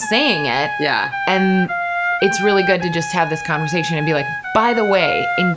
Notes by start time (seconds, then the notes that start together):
0.00 G#5
1.11 G5
1.67 F5
2.19 G5
2.79 G#5
4.43 F#5
4.99 F5